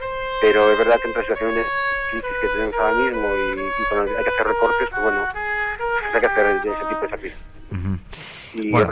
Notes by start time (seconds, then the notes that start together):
0.00 C5
1.34 C#5
2.22 B4
2.71 A#4
3.12 B4
3.56 C#5
4.05 B4
4.45 A#4
4.91 F#4
5.33 G#4
5.79 A#4
6.01 G#4
6.23 G4
6.66 D#4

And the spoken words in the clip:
Pero es verdad que entre la situación de crisis que tenemos ahora mismo y, y cuando hay que hacer recortes, pues bueno, pues hay que hacer de ese tipo de sacrificios. Y Bueno.